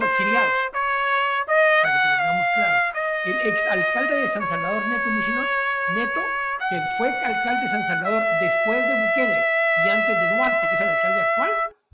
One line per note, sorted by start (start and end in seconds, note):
0.00 0.72 C5
0.73 1.46 C#5
1.47 1.84 D#5
1.84 2.19 F#5
2.19 2.92 F5
2.94 4.39 D#5
4.39 6.59 C#5
6.60 8.04 F#5
8.04 11.70 E5